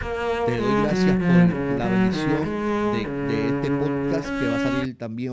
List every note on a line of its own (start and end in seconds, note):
0.01 0.58 A#3
0.58 0.88 G#3
0.90 1.20 F#3
1.20 1.50 F3
1.51 1.82 C#3
1.83 2.13 F#3
2.13 2.43 D#3
2.44 3.04 G#3
3.06 4.24 C#3
4.24 4.85 C#4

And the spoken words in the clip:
Te doy gracias por la bendición de, de, este podcast que va a salir también